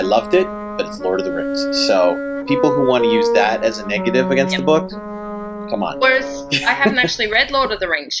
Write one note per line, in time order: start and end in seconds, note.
0.00 0.97 G#3
0.97 2.45 C#4
2.45 2.95 B3
2.96 3.44 A#3
3.44 3.93 G#3
3.94 4.90 F#3
4.90 5.87 G#3
5.87 6.85 C#3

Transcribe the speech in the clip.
loved it, but it's Lord of the Rings. So people who want to use that as a negative against the book, come on. Whereas I haven't actually read Lord of the Rings